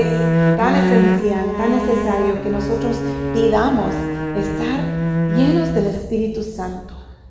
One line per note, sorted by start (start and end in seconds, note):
0.00 0.59 E3
0.60 1.19 F#3
1.19 2.36 G#3
2.37 3.55 C#3
3.55 4.73 D#3
4.75 5.93 E3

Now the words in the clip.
es tan esencial, tan necesario que nosotros pidamos estar llenos del Espíritu Santo.